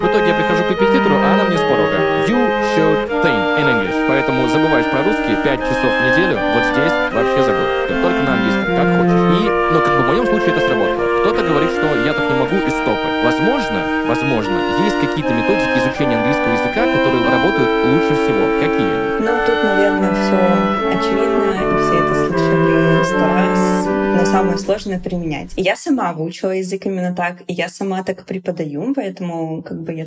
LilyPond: <<
  \new Staff \with { instrumentName = "oboe" } { \time 4/4 \tempo 4 = 78 dis''1 | f''4 g''2~ g''16 gis''8.~ | gis''16 g''8 f''8 dis''4 f''4. dis''16~ | dis''16 d''4 c''4 d''8 dis''8 f''8.~ |
f''16 g''2 gis''8 ais''4 gis''16~ | gis''8. g''2.~ g''16~ | g''4 fis''4 e''2 | d''4 c''2 b'4 | }
  \new Staff \with { instrumentName = "clarinet" } { \time 4/4 c''4 ais'8 c''8 cis''4 c''4 | ais'2.~ ais'16 c''8.~ | c''16 d''4 c''2 ais'8 a'16~ | a'16 ais'4 c''4 ais'4.~ ais'16~ |
ais'2.~ ais'8. c''16~ | c''8. d''4 c''4 a'4~ a'16~ | a'2 b'4 a'8 g'8 | fis'4 g'4 a'4 g'4 | }
  \new Staff \with { instrumentName = "saxophone" } { \time 4/4 gis'4 ais'4 gis'8 g'8 gis'4 | d'4 dis'2.~ | dis'16 d'4 g'4 c'4 f'8.~ | f'2.~ f'8. d'16~ |
d'16 dis'2~ dis'8 f'4 dis'16~ | dis'8. d'4 e'2~ e'16~ | e'4 d'2 cis'4 | a4 e'4 d'2 | }
  \new Staff \with { instrumentName = "cello" } { \time 4/4 gis4 g4 dis4 gis4 | ais4 dis'4~ dis'16 d'4 c'8.~ | c'16 b4 c'8 ais8 a8 g8 f8.~ | f16 ais4 a4 ais8 c'8 d'8 ais16~ |
ais16 dis'16 ais16 dis'2 d'4 c'16~ | c'8. b4 c'4 cis'4~ cis'16~ | cis'4 d'4 g4 a4 | d4 e4 fis4 g4 | }
>>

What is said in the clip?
В итоге я прихожу к репетитору, а она мне с порога. You should think in English. Поэтому забываешь про русский 5 часов в неделю, вот здесь вообще забыл. Все, только на английском, как хочешь. И, ну, как бы в моем случае это сработало. Кто-то говорит, что я так не могу, и стопы. Возможно, возможно, есть какие-то методики изучения английского языка, которые работают лучше всего. Какие они? Ну, тут, наверное, все очевидно, и все это слышали сто раз, но самое сложное— применять. Я сама выучила язык именно так, и я сама так преподаю, поэтому как бы я